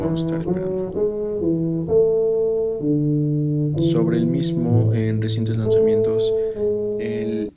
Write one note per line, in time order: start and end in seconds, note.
0.00 0.44 E3
0.46 0.93 F#3
0.95 1.41 G#3
1.41 1.87 E3
1.87 2.80 A3
2.80 3.73 D3
3.75 4.69 E3
4.69 5.63 A2
5.64 6.55 A3
6.55 7.48 G#3